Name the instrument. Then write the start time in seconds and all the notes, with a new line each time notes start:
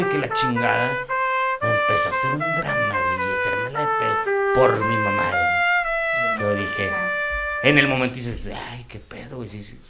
trumpet
0.00 G4
0.30 A4
0.55 B4
1.08 C5
1.60 D5
2.11 C5
2.39 E5
2.67 D5
2.93 C5
3.17 B4
3.74 A4
4.26 G4
4.79 C5
5.31 F5
5.84 E5
6.37 D5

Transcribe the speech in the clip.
Y que la chingada. Me empezó a hacer un drama, güey, y hacérmela de pedo por mi mamá, güey. Yo dije, en el momento dices, ay, qué pedo, güey, sí, sí.